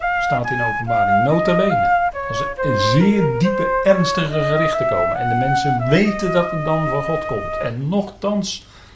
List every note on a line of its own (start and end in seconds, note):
0.00 0.42 F5
0.43 0.86 G#5
0.86 1.29 F5
1.29 1.69 D#5
1.69 2.12 F5
2.13 2.56 C#5
2.57 2.99 C5
2.99 3.42 A#4
3.43 3.85 C5
3.85 4.28 C#5
4.30 4.72 D#5
4.72 5.14 E5
5.14 5.79 F#5
5.79 6.00 E5
6.03 7.71 D#5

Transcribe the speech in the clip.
Staat in openbaring nota bene. Als er zeer diepe, ernstige gerichten komen. En de mensen weten dat het dan van God komt. En nochtans